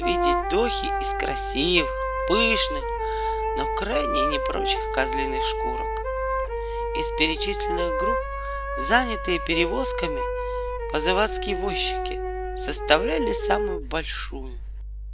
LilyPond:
\new Staff \with { instrumentName = "flute" } { \time 4/4 \tempo 4 = 139 f'4 g'2. | c''2~ c''8 ais'8 a'4~ | a'4 d''4 c''8 g'8 a'4~ | a'2 c''4 ais'4~ |
ais'4 gis'4 c''4 cis''4~ | cis''2 b'2~ | b'4 ais'4 fis'2~ | fis'4. gis'8 ais'4 gis'4 | }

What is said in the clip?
видеть дохи из красивых, пышных, но крайне непрочих козлиных шкурок. Из перечисленных групп, занятые перевозками, позаводские возчики составляли самую большую.